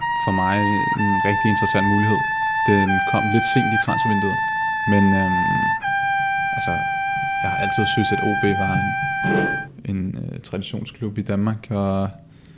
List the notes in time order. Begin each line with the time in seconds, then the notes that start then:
0.00 A#5
0.98 A5
2.87 G5
3.87 A5
5.81 G5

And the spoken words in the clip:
for mig en rigtig interessant mulighed. Den kom lidt sent i transfervinduet, men øhm, altså, jeg har altid synes, at OB var en, en øh, traditionsklub i Danmark, og